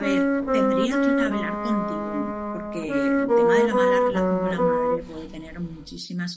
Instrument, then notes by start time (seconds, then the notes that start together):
bassoon
0.00 C#4
0.46 C4
0.90 C#4
1.29 G#3
2.87 C#4
3.27 A#3
3.70 B3
4.13 F#3
4.55 B3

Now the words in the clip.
ver, tendría que hablar contigo, porque el tema de la mala relación con la madre puede tener muchísimas